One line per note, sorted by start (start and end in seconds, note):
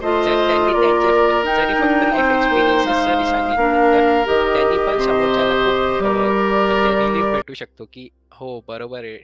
0.00 0.72 A3
0.00 1.43 F4
0.00 0.71 C5
0.00 0.72 D#5
0.72 1.43 A#3
0.72 2.12 A#4
0.72 1.43 D5
1.43 1.78 D#4
1.43 3.56 D#4
1.43 2.85 G5
1.78 2.14 D4
2.12 2.49 C4
2.12 3.54 C5
2.49 2.84 A#3
2.84 3.54 G#3
2.84 4.26 F5
3.55 4.26 A#3
3.55 4.24 D4
3.55 4.98 A#4
4.24 4.96 D#3
4.24 7.42 G4
4.24 6.02 D#5
4.96 5.99 C3
4.96 6.03 C5
5.99 7.40 G3
5.99 7.42 A#4
5.99 7.42 D5